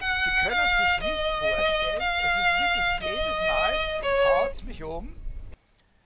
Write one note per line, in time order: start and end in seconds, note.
0.00 0.50 F#5
0.50 1.00 F5
1.00 1.99 D#5
1.99 3.00 F5
3.00 4.01 D#5
4.02 4.52 C#5